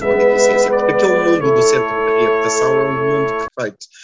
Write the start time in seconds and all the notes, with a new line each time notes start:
0.00 G#3 B3 B4 E5
0.71 D5
1.39 A3 E4 A4 C#5